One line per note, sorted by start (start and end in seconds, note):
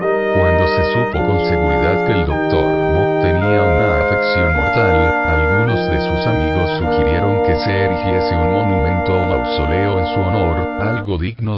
0.00 1.13 G3
0.00 1.15 D#4
0.00 1.14 A#4
0.00 1.13 D#5
1.13 2.29 F3
1.13 2.27 D4
1.13 2.29 G#4
1.13 2.26 F5
2.27 3.39 D#3
2.27 4.54 D#4
2.27 3.42 G4
2.27 3.40 G5
3.39 4.52 G#3
3.39 4.55 C5
3.39 5.67 F5
4.54 5.67 A#3
4.54 5.68 D4
4.54 11.05 A#4
5.67 6.23 F3
5.67 6.81 D#4
5.67 6.80 G5
6.23 6.79 D#3
6.80 11.05 A#3
6.80 11.05 D4
6.80 11.05 F5